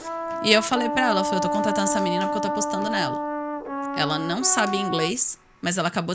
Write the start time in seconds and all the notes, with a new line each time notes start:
0.00 E4
0.72 D4
3.66 C#4
4.39 F#4